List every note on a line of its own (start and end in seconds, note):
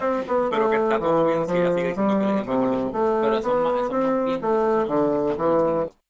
0.00 0.23 C4
0.27 0.51 B3
0.51 0.99 A3
0.99 1.46 E3
1.46 1.95 F3
1.95 2.44 G3
2.45 2.92 C3
2.92 3.41 A3
3.42 3.90 B3
3.90 4.39 C4
4.41 4.87 A3
4.87 5.36 D3
5.37 5.86 E3